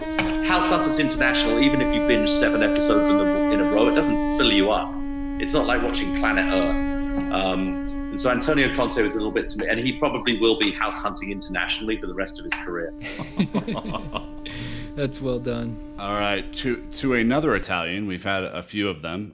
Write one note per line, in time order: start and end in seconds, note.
0.00 1.17 D#4
1.17 4.70 D4
4.70 9.40 C#4
9.40 17.63 D4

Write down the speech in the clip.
House Hunters International. Even if you binge seven episodes in a, in a row, it doesn't fill you up. It's not like watching Planet Earth. Um, and so Antonio Conte was a little bit to me, and he probably will be house hunting internationally for the rest of his career. That's well done. All right, to to another Italian, we've had a few of them.